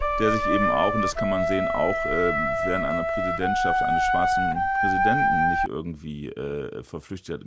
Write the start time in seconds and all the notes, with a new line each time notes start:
0.00 D5
1.15 E5
3.40 F#5
4.54 G5